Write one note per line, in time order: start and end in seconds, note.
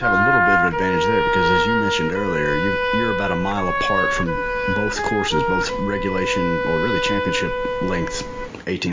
0.00 0.71 F4
0.71 2.12 A#4
2.13 3.55 B4
3.56 4.26 C#5
4.26 4.96 B4
4.96 5.30 G#4
5.30 5.65 A#4
5.67 8.49 B4